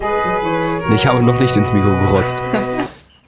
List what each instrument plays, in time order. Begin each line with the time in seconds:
0.00 tuba G#3, saxophone G#4, violin B4, flute D#5
0.23 tuba F#3
0.42 tuba E3, flute C#5
0.79 tuba F#3, saxophone F#4, violin A#4
1.22 tuba B2, violin B4, flute D#5
2.44 tuba B3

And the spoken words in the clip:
Nee, ich habe noch nicht ins Mikro gerotzt.